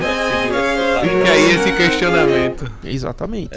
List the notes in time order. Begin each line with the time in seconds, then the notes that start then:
0.00 C4 G#4 D#5 G#5
0.50 C#4 C#5 F5
0.75 C5
1.01 F#3 F#4 A#4 C#5
1.28 G#3
1.50 A#3 C#4 F#5
1.78 C4 D#4
2.02 C#4 F4 G#4 F5
2.27 C4 D#5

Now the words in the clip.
Se é- seguir esse padrão. Fica aí sim. esse questionamento. Exatamente.